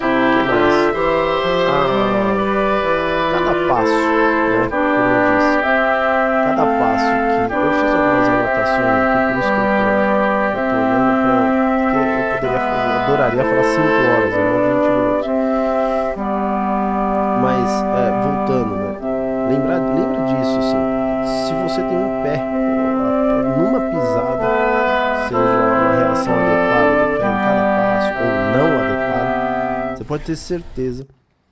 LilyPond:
<<
  \new Staff \with { instrumentName = "flute" } { \time 4/4 \tempo 4 = 64 e''2 d''2 | c''4 d''4 e''4 f''4 | d''4 e''4 d''4~ d''16 e''8.~ | e''2~ e''16 c''4 d''8.~ |
d''16 e''4 d''2~ d''8.~ | d''16 e''2.~ e''8.~ | e''8 d''8 e''2 c''4 | d''2 e''2 | }
  \new Staff \with { instrumentName = "oboe" } { \time 4/4 g'4 c''4. b'4. | a'4 g'2 a'4 | g'1~ | g'8. a'8 b'4 a'4. g'16~ |
g'1~ | g'1~ | g'2 b'4 e'4 | a'4 g'2. | }
  \new Staff \with { instrumentName = "clarinet" } { \time 4/4 e'8 f'8 g'2~ g'8 f'8 | e'4 d'4 c'2 | d'4 c'4 g4~ g16 c'8.~ | c'4~ c'16 b4 e'4 d'8.~ |
d'16 c'4 b2~ b8.~ | b16 c'2.~ c'8.~ | c'2 b4 c'4~ | c'4 b4 c'4 b4 | }
  \new Staff \with { instrumentName = "bassoon" } { \time 4/4 c8 d8 e8 f8 g4 e4 | a4 b4 c'4 a4 | b4 c'4 b4~ b16 c'8.~ | c'4~ c'16 gis4 a4 b8.~ |
b16 c'4 g2~ g8.~ | g16 c2.~ c8. | c'4. b8 a8 gis8 a8 e8 | f8 d8 g4 c2 | }
>>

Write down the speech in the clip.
que mais? Uh, cada passo, né? Como eu disse, cada passo que eu fiz algumas anotações aqui, por isso que eu tô eu tô olhando para eu, porque eu poderia eu adoraria falar 5 horas e não 20 minutos. Mas é, voltando, né? Lembrar, lembra disso, assim. Se você tem um pé numa pisada, seja uma reação adequada do pé em cada passo ou não adequada, você pode ter certeza